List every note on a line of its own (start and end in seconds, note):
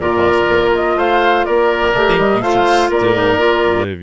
0.00 0.46 A#2
0.00 1.94 F4
0.00 0.97 A#4
0.00 0.71 D5
0.48 0.95 A#3
0.74 0.98 D#5
0.95 1.44 A3
0.95 1.46 C5
0.95 1.44 F5
1.44 1.93 A#3
1.44 2.41 A#4
1.44 2.17 D5
1.93 2.17 A3
1.93 2.41 G4
2.17 2.40 G3
2.17 2.41 D#5
2.40 2.88 A3
2.40 3.14 F4
2.40 2.89 C5
2.40 2.89 F5
2.89 3.84 A#3
2.89 3.84 A#4
2.89 3.84 D5
3.14 3.38 D#4
3.38 3.84 F4